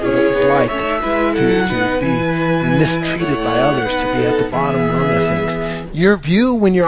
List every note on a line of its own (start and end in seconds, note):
0.00 0.32 C#4
0.00 0.35 E4
0.00 0.66 G#4
0.00 0.68 C#5
0.32 0.66 B3
0.32 0.68 D#4
0.66 1.03 A3
0.66 0.82 C#4
0.66 0.99 C#5
0.66 1.34 E5
0.82 0.99 D#4
1.01 1.37 G#3
1.01 1.68 E4
1.01 1.32 B4
1.32 1.69 F#3
1.32 1.66 A4
1.32 2.01 F#5
1.68 2.03 B3
1.68 2.02 D#4
1.68 3.01 B4
2.01 3.17 E3
2.01 3.85 E4
2.01 3.17 G#5
3.01 3.18 D#5
3.17 3.82 A3
3.17 3.84 C#5
3.17 4.52 F#5
3.82 4.49 B3
3.82 4.52 D#4
3.82 4.16 B4
4.16 4.49 A4
4.52 5.86 E3
4.52 5.86 B3
4.52 5.86 G#4
4.52 5.85 E5